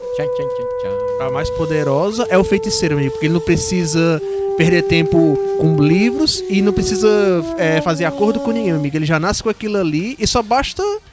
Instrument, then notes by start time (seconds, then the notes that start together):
horn
0.00 B4
2.09 A4
4.16 G4
6.33 F#4
7.34 E4
7.60 D4
7.86 C#4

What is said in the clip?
Tchan, tchan, tchan, tchan. A mais poderosa é o feiticeiro, amigo, porque ele não precisa perder tempo com livros e não precisa é, fazer acordo com ninguém, amigo. Ele já nasce com aquilo ali e só basta